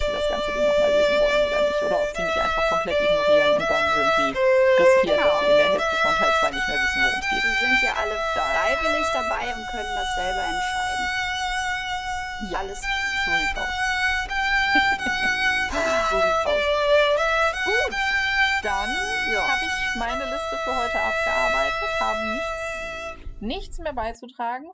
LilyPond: \new Staff \with { instrumentName = "violin" } { \time 4/4 \tempo 4 = 83 d''2. e''4 | d''4 e''4 c''4 d''4 | e''4 fis''4 g''4 e''4~ | e''4 fis''2.~ |
fis''4.~ fis''16 g''4 fis''4 g''16~ | g''8. fis''4 e''4 d''4 e''16~ | e''16 fis''8 g''4 fis''2 e''16~ | e''1 | }